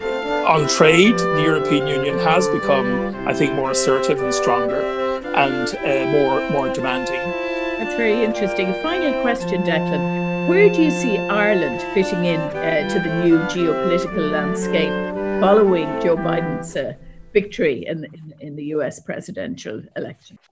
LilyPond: <<
  \new Staff \with { instrumentName = "oboe" } { \time 4/4 \tempo 4 = 115 f''4 e''4 d''4 e''8 f''8 | d''2 c''4 e''4 | d''4 e''4 f''4 g''4~ | g''4 a''2. |
g''2 a''2~ | a''1 | g''4. f''8 e''4 d''4 | c''4 b'4 a'4 g'4 | }
  \new Staff \with { instrumentName = "horn" } { \time 4/4 a'4 g'8 a'8 b'4 c''4~ | c''4 b'4 g'4 c''4 | d''4. c''8 b'8 a'8 g'4 | c''2. d''4~ |
d''4 c''2.~ | c''2. d''4~ | d''8 b'8 c''8 d''8 g'4 a'4~ | a'4 g'4 e'2 | }
  \new Staff \with { instrumentName = "horn" } { \time 4/4 c'8 d'8 e'8 f'8 g'2 | a'4 g'8 f'8 e'4 g'4~ | g'2 f'4 e'4~ | e'4 f'2.~ |
f'4 e'4 f'2~ | f'1 | g'8 f'8 e'8 d'8 c'4 a4 | d'2 c'4 b4 | }
  \new Staff \with { instrumentName = "cello" } { \time 4/4 a8 b8 c'4 f8 e8 d8 c8 | f8 d8 g4 c4 c'4 | b4 c'4 d'4 e'4 | c'4 f'4 e'4 d'8 c'8 |
ais4 c'4 f2~ | f2 f'8 e'8 d'8 c'8 | b8 g8 a8 b8 c'4 fis4~ | fis4 g4 a4 e4 | }
>>